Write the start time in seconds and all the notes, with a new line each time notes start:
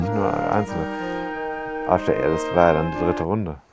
0.00 A#3 D4 A#4 F5
0.35 G#3
0.65 G3 D#4 G5
0.99 F3
1.33 D#3
1.93 G#3 C5 D#5
2.26 A#3
2.58 C4 G#5
2.91 D4 F4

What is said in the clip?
nicht nur einzelne. Auf der, das war ja dann die dritte Runde.